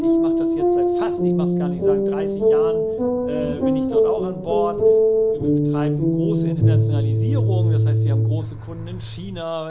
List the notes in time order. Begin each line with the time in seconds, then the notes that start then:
0.00 E4
0.58 F4
1.18 F3
1.80 G3
2.39 A3
2.98 B3
3.60 C4
3.90 A3
4.17 F#3
4.48 G#3
4.78 A3
5.40 D3
5.98 E3
6.60 A2